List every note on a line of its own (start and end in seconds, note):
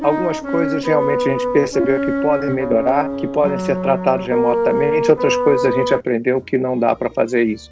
0.00 0.42 D#4
0.42 0.82 C#4
0.82 1.68 B3
1.72 2.57 C#4
2.57 3.42 C#3
3.42 4.28 F#3
4.29 5.15 A#3
5.15 6.00 B3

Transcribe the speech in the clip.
Algumas coisas realmente a gente percebeu que podem melhorar, que podem ser tratadas remotamente, outras coisas a gente aprendeu que não dá para fazer isso.